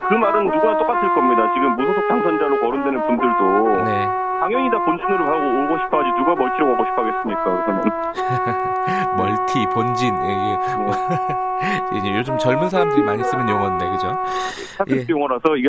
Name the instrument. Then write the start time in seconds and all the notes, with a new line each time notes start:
trombone
0.01 F#4
0.22 E4
0.47 D#4
0.92 F4
1.78 G#4
2.74 C#4
2.95 D#4
3.19 F4
3.64 F#4
4.52 F4
5.01 F#4
5.91 F4
6.36 F#4
7.28 E4
8.16 F#4
12.27 D#4
12.74 G#4
13.19 F#4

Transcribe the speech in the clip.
그 말은 누구나 똑같을 겁니다. 지금 무소속 당선자로 거론되는 분들도 네. 당연히 다 본진으로 가고 오고 싶어 하지 누가 멀티로 가고 싶어 하겠습니까? 그러면 멀티 본진 예, 예. 네. 요즘 젊은 사람들이 많이 쓰는 용어인데 그죠? 사특 예. 용어라서 이게